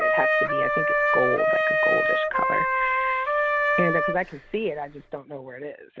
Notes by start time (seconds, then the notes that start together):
0.00 D#5
0.47 D5
1.36 D#5
2.33 C5
3.26 D5